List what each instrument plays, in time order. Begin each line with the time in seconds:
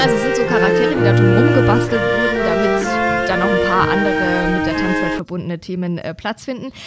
0.00 double bass D#3, cello G4, viola A#4, clarinet C5
0.47 double bass F3, cello F4, viola A4
0.71 cello D#4
0.94 double bass A#2, cello D4, viola F4, clarinet A#4
1.89 double bass A#3, cello F4, viola A#4, clarinet D5
2.34 double bass A3, cello G4, clarinet E5
2.60 double bass G3
2.82 double bass A3, cello F4, viola C5, clarinet F5
3.31 double bass A#3, viola A#4, clarinet D5
3.76 double bass D#3, cello D#4, clarinet G5
4.28 double bass D#4
4.70 double bass G#3, viola C5, clarinet G#5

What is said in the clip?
Also es sind so Charaktere, die da drum rumgebastelt wurden, damit da noch ein paar andere mit der Tanzwelt verbundene Themen äh, Platz finden.